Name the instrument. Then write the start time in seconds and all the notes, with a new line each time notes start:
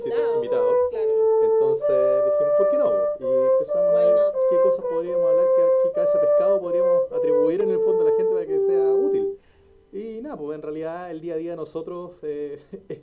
horn
0.00 A#4
0.45 B4
0.92 A4
1.80 D5
3.20 C5
3.68 D5
4.33 C5
4.81 B4
5.05 C5
5.94 D5
6.62 C5
7.10 B4
7.57 A4
8.46 G4